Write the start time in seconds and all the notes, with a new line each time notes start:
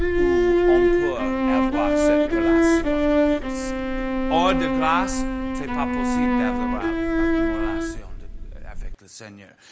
0.00 F4
1.17 C4
1.71 D4
2.30 E4
2.84 D4
3.42 C4
5.66 B3
6.81 E4